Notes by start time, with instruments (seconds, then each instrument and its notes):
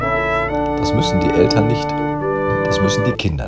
0.00 tuba C#4, trombone E4, horn A4, trumpet E5
0.48 tuba D4, trombone D4, trumpet F#5
1.48 tuba D3
2.19 tuba G3, horn B4, trumpet D5